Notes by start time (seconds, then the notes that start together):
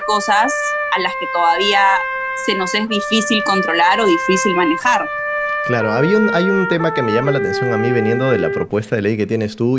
0.00 D5
0.93 C5
2.89 D5
3.84 C5
4.84 D5
5.79 A#4
6.78 A4
7.24 G4